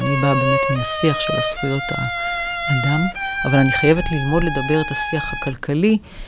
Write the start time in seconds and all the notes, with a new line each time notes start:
0.00 C#5
0.75 D#5
1.55 F5
3.15 G5
3.95 G#5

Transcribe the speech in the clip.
אני באה באמת מהשיח של הזכויות האדם, אבל אני חייבת ללמוד לדבר את השיח הכלכלי,